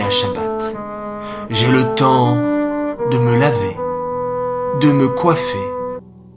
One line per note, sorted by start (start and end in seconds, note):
0.00 0.34 B3
0.34 0.72 A3
0.72 1.47 G#3
1.50 2.22 A3
2.22 2.97 D4
2.97 3.72 A#3
3.75 5.99 B3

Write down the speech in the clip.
à Shabbat. J'ai le temps de me laver, de me coiffer,